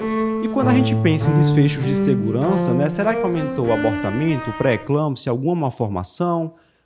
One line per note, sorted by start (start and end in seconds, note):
0.00 0.61 A3
0.61 1.22 A2
1.22 1.81 D3
1.81 2.42 G3
2.44 3.06 F3
3.06 3.34 A#3
3.34 3.65 C4
3.67 4.27 D4
4.27 4.88 D#4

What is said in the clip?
E quando a gente pensa em desfechos de segurança, né, será que aumentou o abortamento, pré-eclâmpsia, alguma malformação?